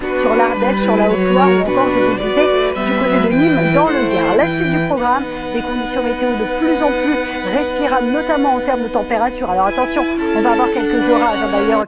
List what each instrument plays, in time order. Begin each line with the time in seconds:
0.00 cello B3, viola D4, violin F#4 B4
0.54 cello G3, violin B4
0.82 viola E4
1.09 cello F#3, viola F#4, violin C#5
1.38 violin A#4
1.63 cello B2, viola D4, violin F#4 B4
2.17 cello B3, viola F#4, violin B4 D5
2.50 cello A3
2.75 cello G3, viola B3, violin E5
3.02 cello F#3
3.30 cello E3, viola E4, violin G5
3.84 cello A3, violin C5 F#5
4.10 violin G5
4.26 violin F#5
4.38 cello E3, violin B4 G5
4.94 cello B3, viola D#4, violin F#5
9.62 cello E4, viola E4, violin G#5
10.16 cello C#4, violin A4 A5
10.73 cello D4, viola D4, violin F#5
10.99 violin B4
11.27 cello A#3, viola C#4, violin C#5